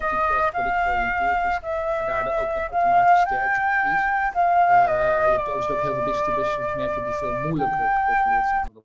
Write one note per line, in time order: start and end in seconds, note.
0.00 0.51 D#5
0.53 1.61 F5
1.62 2.70 E5
2.71 3.25 F5
3.25 4.33 G5
4.34 4.87 F5
4.87 5.37 D#5
5.37 7.54 D5
7.58 8.66 G5